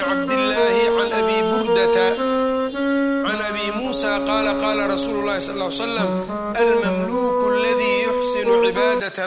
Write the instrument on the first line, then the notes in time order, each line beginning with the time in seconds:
bassoon
0.00 C#4
0.26 C4
0.54 A#3
1.10 A3
1.65 A#3
2.16 C4
2.72 C#4
3.27 G#3
3.82 C#3
5.96 F#3
6.27 G#3
6.57 A#3
6.82 F#3
7.09 B3
8.43 A#3
8.73 B3